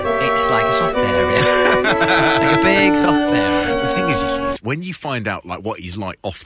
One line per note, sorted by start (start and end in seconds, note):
0.00 0.94 A#3
0.00 0.91 G4
0.00 0.91 C#5
0.00 0.93 E5
0.92 1.83 B3
0.92 1.83 F#4
0.92 1.84 B4
0.92 1.84 D5
1.83 2.74 C#4
1.83 2.74 E4
1.83 3.21 A4
1.83 2.76 E5
2.74 3.64 D4
2.74 4.56 F#5
3.23 3.65 B4
3.64 4.55 A#3
3.64 4.55 C#4
3.64 4.55 C#5